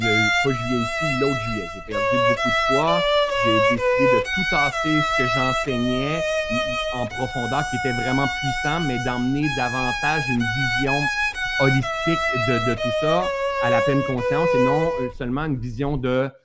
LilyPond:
\new Staff \with { instrumentName = "violin" } { \time 4/4 \tempo 4 = 127 f''4 e''2. | cis''4 e''4 d''4 cis''4 | b'4 fis''4 e''2 | dis''2. fis''4~ |
fis''1 | gis''2 fis''4 gis''4 | fis''4 e''2 dis''4 | cis''2 b'2 | }